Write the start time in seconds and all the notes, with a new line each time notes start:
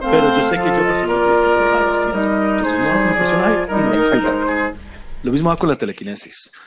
0.00 A3 C4 C5 F5
0.54 F3 F4 A4
0.82 D#5
1.06 A#3 A#4 D5
1.58 G#3
2.12 G3 D#4 D#5
2.63 G#3 G#4 C5
2.90 G3
3.13 F3 F4 D5
3.67 G3 D#4 A#4 D#5
3.94 D#3
4.20 G#3 C5
4.47 G#4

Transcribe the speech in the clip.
pero yo sé que yo personalmente me siento raro haciéndolo. Entonces no hago mi personaje y no lo incluyo. Lo mismo hago con la telequinesis.